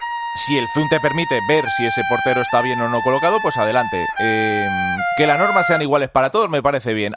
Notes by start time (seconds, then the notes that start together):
0.00 A#5
1.65 G5
2.48 A5
4.15 G5
4.97 F5